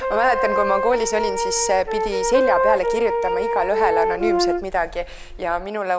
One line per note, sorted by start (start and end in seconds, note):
0.00 0.90 C5
0.90 1.83 A#4
1.86 2.09 A4
2.11 2.32 A#4
2.32 2.79 C5
2.81 3.71 A#4
3.71 4.17 A4
4.17 4.64 F4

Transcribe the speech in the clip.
ma mäletan, kui ma koolis olin, siis pidi selja peale kirjutama igale ühele anonüümselt midagi ja minule